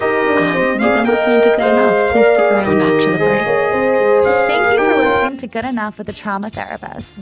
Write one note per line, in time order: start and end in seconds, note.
0.00 0.26 D#4
0.00 0.77 G4
0.00 0.49 A#4
0.00 0.78 D#5
0.26 0.53 D4
0.53 1.06 C4
0.53 0.80 C5
0.78 1.05 G#4
0.78 1.07 D5
0.78 1.04 F5
1.04 1.60 A#3
1.04 1.58 A#4
1.04 2.12 D#5
1.04 1.57 G5
1.59 2.10 G#3
1.59 2.14 C5
1.59 2.64 F5
2.10 2.63 A#3
2.10 2.37 A#4
2.10 2.64 D5
2.37 2.63 G#4
2.64 3.18 D#3
2.64 3.18 G4
2.64 3.17 A#4
2.64 4.23 D#5
3.18 3.45 G#3
3.18 4.76 G#4
3.18 3.45 C5
3.45 3.72 A#3
3.45 3.70 C#5
3.70 3.98 C4
3.70 4.50 C5
3.98 4.25 G#3
4.24 4.51 C#4
4.24 4.77 F5
4.50 4.78 A#3
4.50 5.29 A#4
4.76 5.04 D#4
4.76 5.03 G4
4.76 5.29 G5
5.04 5.29 C#4
5.04 5.29 F4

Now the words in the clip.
Uh, you've been listening to Good Enough. Please stick around after the break. Thank you for listening to Good Enough with a Trauma Therapist.